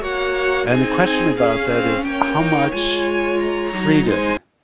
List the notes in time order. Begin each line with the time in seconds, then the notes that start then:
0.00 A#3 F#4 C#5 F#5
0.66 C4 D#4 G#4 G#5
1.36 C#4 F5
1.70 C4
2.03 A#3 C#5 G5
2.37 D#4
2.71 G#3 F4 G#5
3.39 A#5
3.73 F#3 D#4
4.05 G#3 C5 G#5